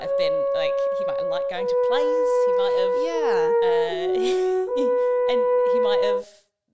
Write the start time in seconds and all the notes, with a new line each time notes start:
0.00 C#5
1.55 B4
3.11 A#4
3.89 F#4
4.67 B4